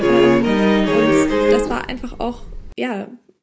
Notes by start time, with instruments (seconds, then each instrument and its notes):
0.00 cello C#3, viola F4, violin G#4 C#5
0.41 cello G3, viola D#4, violin A#4 D#5
0.85 cello D#3, violin G#4 C#5
1.06 violin G4
1.28 cello G#3, violin G#4 C5